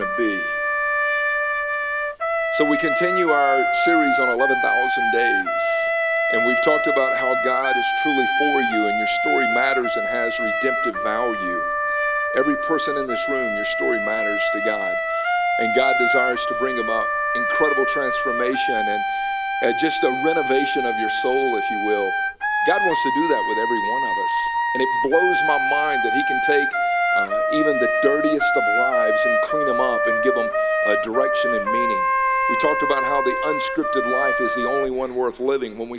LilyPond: \new Staff \with { instrumentName = "trumpet" } { \time 4/4 \tempo 4 = 55 d''2 e''4 f''4 | g''4 e''2 g''4 | f''4 e''4 d''2 | e''2 f''4 d''4~ |
d''4 g''2.~ | g''8 gis''8 ais''2 g''4~ | g''8 f''8 dis''4 f''8 dis''8 d''4 | dis''8 d''8 c''2 d''4 | }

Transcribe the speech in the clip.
to be. So, we continue our series on 11,000 days. And we've talked about how God is truly for you and your story matters and has redemptive value. Every person in this room, your story matters to God. And God desires to bring about incredible transformation and just a renovation of your soul, if you will. God wants to do that with every one of us. And it blows my mind that He can take uh, even the dirtiest of lives and clean them up and give them uh, direction and meaning. We talked about how the unscripted life is the only one worth living when we